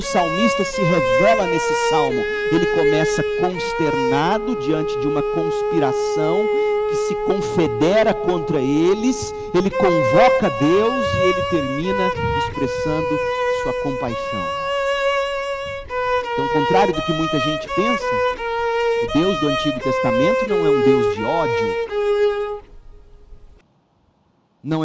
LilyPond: \new Staff \with { instrumentName = "violin" } { \time 4/4 \tempo 4 = 85 cis''4 c''4 ais'4 gis'4~ | gis'4 ais'4 gis'2~ | gis'1~ | gis'4.~ gis'16 c''4 cis''4~ cis''16~ |
cis''8. b'8 ais'8 b'2~ b'16 | cis''2~ cis''8 b'8 ais'4 | dis''4 cis''8 b'8 ais'4 dis''4 | c''4 gis'4 ais'4 gis'4 | }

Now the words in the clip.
salmista se revela nesse salmo. Ele começa consternado diante de uma conspiração que se confedera contra eles, ele convoca Deus e ele termina expressando sua compaixão. Então, contrário do que muita gente pensa, o Deus do Antigo Testamento não é um Deus de ódio, não